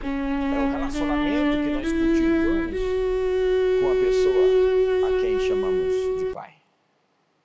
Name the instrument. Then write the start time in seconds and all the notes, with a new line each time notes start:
viola
0.02 C#4
0.93 D4
1.82 E4
2.72 F#4